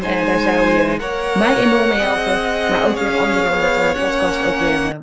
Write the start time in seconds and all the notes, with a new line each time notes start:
0.00 G#3 D#4 C5 G#5
0.98 A#3 A#4 C#5 F#5
1.97 C4 G#4 D#5
2.93 C#4 C#5 F5
3.47 B3
3.94 A#3 C#4 F#5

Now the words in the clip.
Uh, daar zou je mij enorm mee helpen. Maar ook weer anderen, omdat dan de podcast ook weer uh,